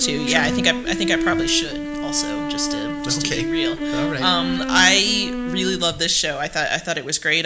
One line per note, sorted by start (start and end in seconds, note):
0.00 0.83 B3
0.84 1.67 E4
1.70 3.34 D4
3.34 3.76 E4
3.78 4.14 D4
4.14 4.98 C4
5.03 5.86 B3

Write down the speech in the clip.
to. Yeah, I think I, I think I probably should also just to just Okay. to be real. All right. Um, I really love this show. I thought I thought it was great.